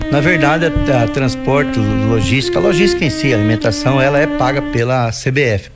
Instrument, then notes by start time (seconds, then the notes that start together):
viola
0.00 D#4
0.58 D4
1.20 C4
2.41 F4
3.02 D#4
3.60 D4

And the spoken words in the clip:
Na verdade, a, a transporte, logística, a logística em si, a alimentação, ela é paga pela CBF.